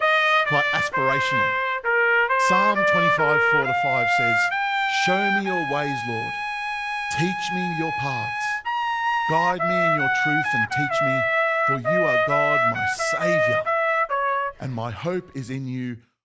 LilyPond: \new Staff \with { instrumentName = "trumpet" } { \time 4/4 \tempo 4 = 132 dis''4 d''4 c''2 | ais'4 c''4 d''4 ais'4 | f''2 g''2 | gis''1~ |
gis''2. ais''4~ | ais''4 e''4 fis''4 gis''8 fis''8 | e''2 dis''4 e''4 | fis''8 e''8 dis''4 e''4 cis''4 | }